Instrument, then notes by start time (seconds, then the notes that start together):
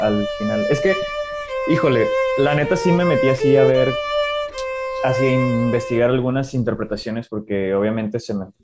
violin
0.00 D5
1.47 C5
2.62 A#4
3.00 C5
3.39 A4
3.74 D5
4.53 C5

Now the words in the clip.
al final. Es que, híjole, la neta sí me metí así a ver, así a investigar algunas interpretaciones, porque obviamente se me,